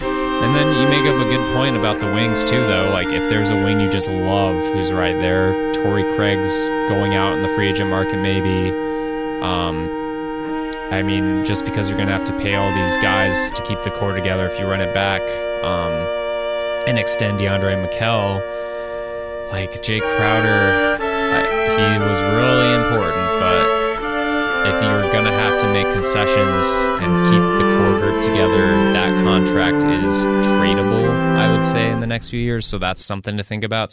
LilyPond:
<<
  \new Staff \with { instrumentName = "oboe" } { \time 4/4 \tempo 4 = 60 c''2 f''2 | g''1~ | g''1~ | g''8 a''4 ais''2~ ais''8~ |
ais''1 | g''4 a''8 g''8 f''4 e''4 | f''4 g''4 e''4 d''4 | c''2 b'4 c''4 | }
  \new Staff \with { instrumentName = "violin" } { \time 4/4 g'2 c''4 ais'4~ | ais'1~ | ais'1~ | ais'8 c''4 d''2~ d''8~ |
d''1 | cis''8 d''8 e''4 d''4 cis''4 | d''2 c''8 b'8 a'4~ | a'2 g'2 | }
  \new Staff \with { instrumentName = "clarinet" } { \time 4/4 dis'2. d'4 | dis'1~ | dis'1~ | dis'4. f'2~ f'8~ |
f'1 | ais'4 a'2.~ | a'4 g'2 f'4 | e'4 d'2 c'4 | }
  \new Staff \with { instrumentName = "cello" } { \time 4/4 c'4. ais8 a4 ais4 | dis1~ | dis2~ dis8 dis'4 cis'8~ | cis'8 c'4 ais2~ ais8~ |
ais1 | dis'8 d'8 cis'8 a8 d'4 a4 | d'8 c'8 b4 c'4 f8 g8 | a8 g8 fis8 d8 g4 e4 | }
>>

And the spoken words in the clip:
And then you make up a good point about the wings too, though. Like if there's a wing you just love, who's right there, Torrey Craig's going out in the free agent market, maybe. Um, I mean, just because you're going to have to pay all these guys to keep the core together if you run it back um, and extend DeAndre Mikal, like Jae Crowder, I, he was really important, but if you're going to have to make concessions and keep the core group together, that contract is tradable, I would say, in the next few years. So that's something to think about.